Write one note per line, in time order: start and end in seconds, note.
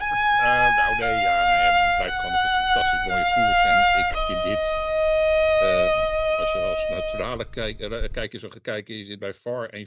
0.00 1.01 G#5
1.01 2.05 F5
2.06 3.09 F#5
3.09 4.12 F5
4.14 7.24 D#5